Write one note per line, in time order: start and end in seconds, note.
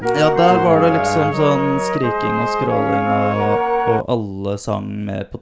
0.00 0.68 A#3
0.00 0.67 F#4
0.00 0.34 A#4
0.00 0.69 F#5
0.35 0.67 C5
0.67 1.32 G#3
0.67 1.34 G#4
0.67 2.01 C#5
0.67 1.31 F5
1.31 1.98 F#3
1.31 1.99 A#4
1.31 2.65 D#5
1.99 2.69 G#3
1.99 3.32 G#4
1.99 2.67 C5
2.67 3.03 C#4
2.67 4.01 C#5
2.67 3.35 F5
3.03 3.36 C4
3.32 4.01 A#3
3.32 3.99 A#4
3.32 4.01 F#5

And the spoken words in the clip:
Ja, der var det liksom sånn skriking og skråling, og, og alle sang med på